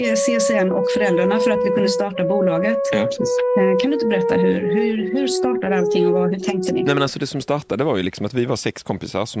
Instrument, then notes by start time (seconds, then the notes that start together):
horn
0.00 C#5
0.68 B4
2.12 C#5
3.18 B4
3.88 A#4
4.59 G#4
4.97 F#4
5.64 G#4
6.39 F#4